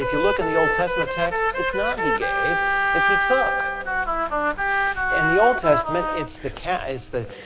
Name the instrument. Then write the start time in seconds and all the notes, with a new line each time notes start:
oboe
0.00 B4
0.39 A4
0.86 B4
1.06 C5
1.31 A4
1.53 C5
1.72 B4
1.97 A4
2.20 G4
3.85 F#4
4.05 E4
4.30 D4
4.57 G4
4.95 F#4
5.62 E4
5.83 D#4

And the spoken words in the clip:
if you look in the Old Testament text, it's not he gave, it's he took. In the Old Testament, it's, the, it's, the,